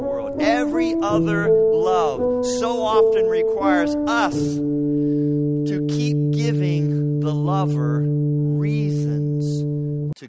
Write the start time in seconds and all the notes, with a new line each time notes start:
0.00 C#4
0.37 D4
0.71 E4
1.09 E3
1.43 A3
2.18 B3
2.91 A3
3.59 D4
4.32 D3